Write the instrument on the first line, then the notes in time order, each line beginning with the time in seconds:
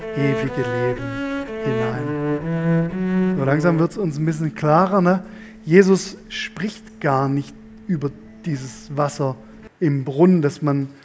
cello
0.00 A3
0.48 B3
0.98 C#4
1.46 A3
1.94 D3
2.41 E3
2.92 F#3
3.40 D3
3.87 A3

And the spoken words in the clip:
ewige Leben hinein. So langsam wird es uns ein bisschen klarer. Ne? Jesus spricht gar nicht über dieses Wasser im Brunnen, das man